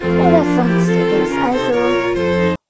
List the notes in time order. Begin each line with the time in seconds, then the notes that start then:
0.00 F2 A3 C4 F4
0.41 F3 A#3 D4
0.65 E4 G4
0.85 C4 F4 A4
1.08 D#3
1.27 C#3 C#4 A#4
1.51 C3 D#4 A4 C5
1.72 A#2 F4 A#4 C#5
2.13 F2 A4 C5
2.36 D#4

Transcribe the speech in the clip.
oder sonstiges. Also,